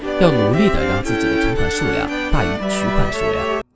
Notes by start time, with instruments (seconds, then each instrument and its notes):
0.00 cello B3, viola D4, violin G4 D5
0.52 viola C4, cello C4, violin E5
0.77 viola D4, violin F5
1.03 cello C#4, viola E4, violin A4 G5
1.55 viola D4, cello D4, violin F#5
1.82 cello C#4
2.08 cello B3, violin D5 G5
2.32 cello A3, violin F#5
2.59 cello G3, viola B4, violin E5
3.11 cello A3, viola A4, violin C#5
3.39 viola G4